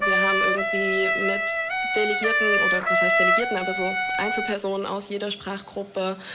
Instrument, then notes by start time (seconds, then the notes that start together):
trumpet
0.01 D5
0.57 E5
1.70 F#5
2.23 D5
2.85 E5
3.39 F#5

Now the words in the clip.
Wir haben irgendwie mit Delegierten oder was heißt Delegierten, aber so Einzelpersonen aus jeder Sprachgruppe